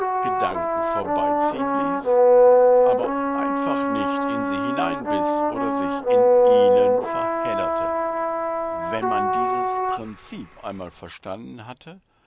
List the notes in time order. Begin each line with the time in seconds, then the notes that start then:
0.00 F#4
0.53 E4
1.04 D4
1.55 C#4
2.02 B3
3.04 C#4
5.04 D4
5.53 C#4
6.02 B3
7.03 E4
9.01 F#4